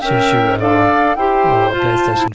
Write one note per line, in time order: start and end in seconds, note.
0.00 0.59 C#4
0.00 0.60 A#4
0.00 0.58 E5
0.00 0.57 G5
0.59 1.15 D4
0.59 1.17 A4
0.59 1.16 D5
0.59 1.14 F5
1.14 1.71 E4
1.14 1.71 G4
1.14 2.28 C5
1.14 1.72 G5
1.71 2.28 F4
1.71 2.14 F4
1.78 2.28 A5
2.15 2.28 E4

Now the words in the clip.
2020 og og PlayStation